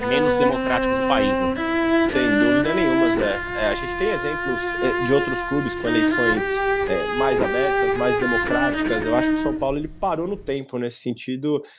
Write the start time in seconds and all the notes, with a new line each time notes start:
0.00 B3
0.52 C4
1.56 E4
2.12 D4
2.64 E4
3.22 F4
5.85 D#4
6.11 F4
6.36 G4
6.87 G#4
7.44 G4
7.96 G#4
8.21 F4
8.49 D4
8.73 D#4
8.88 F4
9.03 D#4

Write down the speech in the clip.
menos democráticos do país, né? Sem dúvida nenhuma, Zé. É, a gente tem exemplos é, de outros clubes com eleições é, mais abertas, mais democráticas. Eu acho que o São Paulo ele parou no tempo nesse sentido,